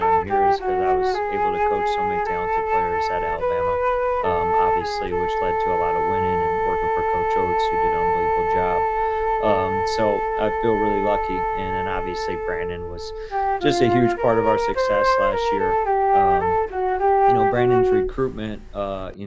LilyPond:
\new Staff \with { instrumentName = "flute" } { \time 4/4 \tempo 4 = 106 a'8 g'8 fis'4 gis'2 | a'2 b'4. a'8~ | a'8 gis'8 a'2.~ | a'1~ |
a'1~ | a'2.~ a'8 g'8 | f'4 ais'4 c''4 ais'8 a'8 | g'4 a'8 fis'8 g'4 fis'4 | }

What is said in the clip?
I'm here is because I was able to coach so many talented players at Alabama um, obviously, which led to a lot of winning and working for Coach Oats, who did an unbelievable job. Um, so I feel really lucky. And then obviously, Brandon was just a huge part of our success last year. Um, you know, Brandon's recruitment, uh, you